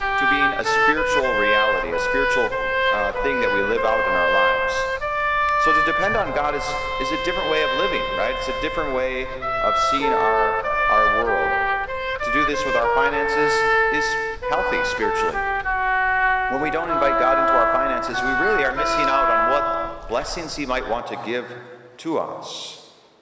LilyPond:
\new Staff \with { instrumentName = "oboe" } { \time 4/4 \tempo 4 = 96 g'4 a'8 b'8 c''4 b'4 | c''4 b'4 c''2 | d''2 c''2~ | c''2. e''4 |
a'4 d''4 g'4 c''8 d''8 | c''8 ais'8 a'2 b'4 | a'8 g'8 fis'2 e'4~ | e'4 fis'4 e'2 | }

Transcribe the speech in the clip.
to being a spiritual reality, a spiritual uh, thing that we live out in our lives. So to depend on God is, is a different way of living, right? It's a different way of seeing our our world. To do this with our finances is healthy spiritually. When we don't invite God into our finances, we really are missing out on what blessings He might want to give to us